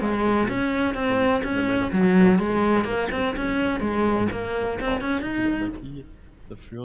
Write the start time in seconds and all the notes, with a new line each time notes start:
0.00 G#3
0.48 C#4
0.94 C4
1.43 C#4
1.92 F#3
2.38 G#3
2.84 A#3
3.11 C4
3.36 C#4
3.80 G#3
4.31 A#3
4.80 C4
5.01 C#4
5.21 D#4